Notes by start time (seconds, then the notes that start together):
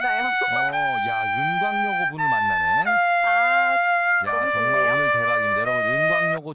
0.00 F#5
0.72 G5
2.17 A5
2.85 F5
4.26 D5
5.65 D#5